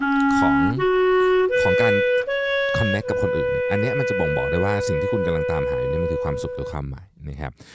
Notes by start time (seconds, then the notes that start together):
0.00 C#4
0.77 F#4
1.49 B4
2.26 C#5
3.01 B4